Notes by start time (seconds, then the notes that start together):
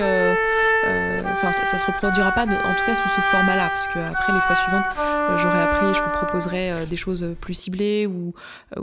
0.00 A4
1.23 G4
2.01 F#4
2.46 G4
4.12 F#4
4.95 D4